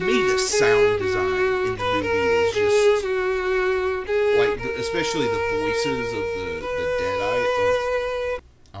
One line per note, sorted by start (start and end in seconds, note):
0.00 0.49 F#4
0.51 1.00 G#4
1.00 1.76 F#4
1.78 2.02 B4
2.02 2.53 A#4
2.54 3.03 G#4
3.03 4.04 F#4
4.06 4.57 G#4
4.58 6.61 A#4
6.61 8.39 B4